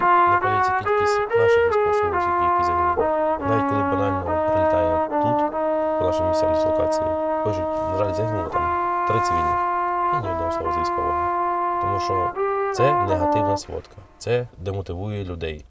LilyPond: \new Staff \with { instrumentName = "trombone" } { \time 4/4 \tempo 4 = 141 f'4 fis'4 gis'4 ais'4 | gis'4 f'2 dis'4 | cis'2 dis'2 | d'4 dis'2.~ |
dis'1 | f'1 | e'4 f'2.~ | f'4 g'4 f'8. dis'16 d'4 | }